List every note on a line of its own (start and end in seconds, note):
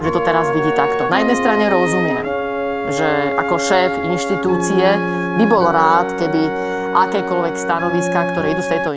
0.00 1.10 A#3
0.00 0.56 F4
0.00 1.14 A#4
0.00 1.11 C#5
0.57 1.12 F#4
1.10 2.22 C4
1.10 1.66 F4
1.10 5.56 G#4
1.10 2.22 D#5
1.66 2.22 D#4
2.23 4.45 C#4
2.23 8.88 C#4
2.23 4.46 F5
4.46 5.57 F3
4.46 5.58 G#5
5.56 7.81 F#3
5.56 7.79 A#4
5.56 7.78 F#5
7.78 8.36 F3
7.78 8.88 C#5
7.78 8.88 G#5
8.37 8.88 F#3